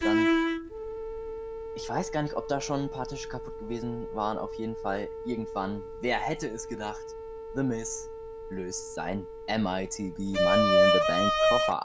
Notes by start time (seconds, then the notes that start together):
0.01 E4
0.68 A4
10.34 D5
11.02 D#5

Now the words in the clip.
Dann, ich weiß gar nicht, ob da schon ein paar Tische kaputt gewesen waren. Auf jeden Fall irgendwann, wer hätte es gedacht, The Miz löst sein MITB Money in the Bank Koffer